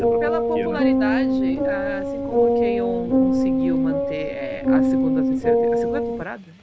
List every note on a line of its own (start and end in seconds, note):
0.00 0.78 A#3
0.78 1.55 C4
1.56 2.31 C#4
2.31 3.09 A#3
3.10 3.87 C4
3.87 4.64 C#4
4.64 5.42 C4
5.43 6.21 A#3